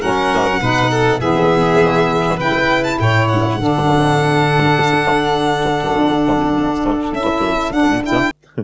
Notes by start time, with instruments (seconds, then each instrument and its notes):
0.00 tuba F#3, saxophone C#4, violin A#4 F#5
0.60 tuba B2, saxophone D#4, violin B4
0.90 violin A4
1.20 tuba E3, saxophone B3, violin G#4 E5
2.36 tuba C#3, saxophone E4, violin B4 G5
2.83 violin A5
2.99 tuba A2, violin C#5 G5
3.28 violin F#5
3.58 tuba D3, saxophone D4, violin A4
5.95 tuba D4
7.13 tuba C#4, saxophone E4, violin E5
7.71 saxophone D4, tuba D4, violin F#5
8.04 saxophone E4, violin G5